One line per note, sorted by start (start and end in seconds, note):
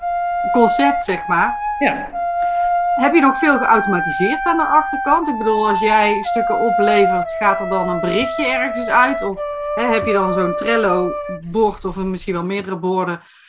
0.00 1.03 F5
1.05 2.08 G#5
2.11 3.12 F5
3.12 5.19 G5
5.21 6.24 A5
6.24 7.24 F5
7.24 9.31 E5
9.35 11.42 D5